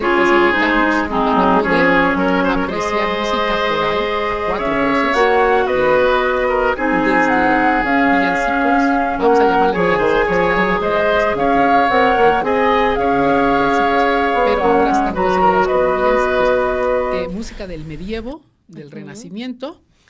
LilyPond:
<<
  \new Staff \with { instrumentName = "flute" } { \time 4/4 \tempo 4 = 111 cis''4 c''4 gis'4 cis''4~ | cis''4 dis''2.~ | dis''8 e''4 fis''4 dis''4.~ | dis''8 gis''4 fis''4 f''4.~ |
f''4 fis''4 gis''2 | dis''4 f''4 fis''4 gis''4 | f''2. fis''4 | ais''4 dis''2. | }
  \new Staff \with { instrumentName = "oboe" } { \time 4/4 gis'2 dis'4 gis'4 | ais'8 c''16 ais'16 c''2.~ | c''8 cis''2 b'4. | ais'8 gis'2.~ gis'8~ |
gis'4 ais'4 cis''8 c''8 cis''4 | c''4 cis''2 dis''4 | cis''1 | b'8 ais'8 b'2. | }
  \new Staff \with { instrumentName = "clarinet" } { \time 4/4 f'4 dis'4 c'4 cis'4~ | cis'4 gis'2.~ | gis'4. fis'2~ fis'8~ | fis'8 dis'2 cis'4.~ |
cis'2 gis'2~ | gis'2 ais'4 gis'4~ | gis'2. cis'4 | fis'1 | }
  \new Staff \with { instrumentName = "bassoon" } { \time 4/4 cis4 gis4. fis8 f4 | fis4 gis2.~ | gis8 cis'4 ais4 b4.~ | b8 c'2 cis'4.~ |
cis'4 ais4 f8 dis8 f8 fis8 | gis4 cis'4 c'8 ais8 c'4 | cis'2~ cis'8 b8 ais8 gis8 | fis4 b2. | }
>>